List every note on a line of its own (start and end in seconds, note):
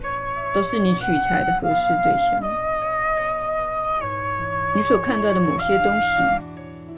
0.03 1.00 C#5
1.00 1.60 F#5
1.62 2.41 F5
2.41 4.00 D#5
4.00 5.58 C#5
5.58 6.38 F5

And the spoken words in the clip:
都是你取材的合适对象。你所看到的某些东西，